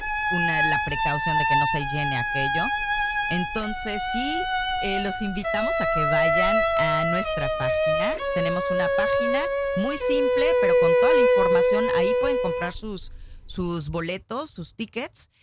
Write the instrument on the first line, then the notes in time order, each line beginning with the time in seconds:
violin
0.00 G#5
0.90 A5
1.79 G#5
3.63 F#5
5.43 E5
7.24 D#5
8.18 C#5
10.00 B4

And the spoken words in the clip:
una, la precaución de que no se llene aquello. Entonces, sí, los invitamos a que vayan a nuestra página. Tenemos una página muy simple, pero con toda la información. Ahí pueden comprar sus, sus boletos, sus tickets.